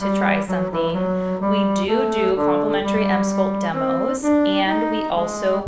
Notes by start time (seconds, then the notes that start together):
0.00 G3
0.47 F#3
0.71 E3
0.93 F#3
1.40 G3
1.87 A3
2.35 D3
2.83 G3
3.72 C4
4.22 D4
4.66 D#4
5.15 G#3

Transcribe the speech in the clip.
to try something, we do do complimentary M Sculpt demos, and we also